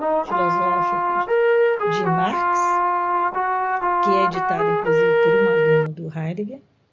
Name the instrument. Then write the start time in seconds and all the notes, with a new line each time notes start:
trombone
0.00 D#4
0.31 F4
1.27 A#4
1.79 G#4
2.05 F#4
2.31 F4
3.34 F#4
3.81 F4
4.33 F#4
4.57 G#4
4.84 A#4